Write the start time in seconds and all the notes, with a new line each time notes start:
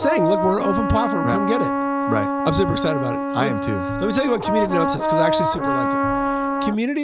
0.00 D#4
0.57 C#4
4.44 D#4
4.68 C#4
4.98 D#4
5.57 C#4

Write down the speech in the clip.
saying, look, we're an open platform. Come get it. Right. I'm super excited about it. I Let- am too. Let me tell you what Community Notes is because I actually super like it. Community